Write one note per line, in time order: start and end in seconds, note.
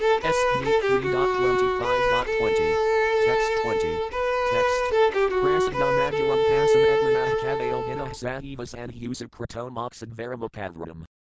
0.00 0.20 A4
0.21 0.62 B4
0.64 0.81 A4
0.81 1.02 G4
1.02 1.83 F#4
1.83 2.24 B4
2.26 4.10 A4
4.12 4.91 B4
4.91 5.12 A4
5.13 5.30 G4
5.30 5.71 F#4
5.73 6.11 B4
6.11 8.15 A4